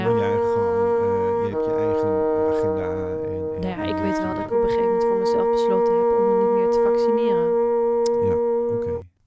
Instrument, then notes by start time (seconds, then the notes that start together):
bassoon
0.03 A#3
1.50 D#3
3.76 D#4
4.49 A#3